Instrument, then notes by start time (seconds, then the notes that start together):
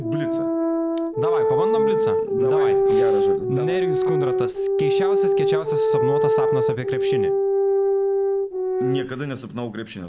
horn
0.00 E4
1.13 A4
2.26 G4
3.39 F#4
4.54 G4
5.64 A4
6.82 G4
8.51 F#4